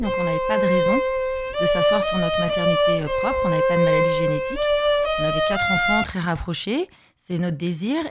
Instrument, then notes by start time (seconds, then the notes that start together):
violin
0.03 C5
1.53 D5
2.03 D#5
2.49 D5
3.05 C5
4.55 D5
5.04 D#5
5.54 F5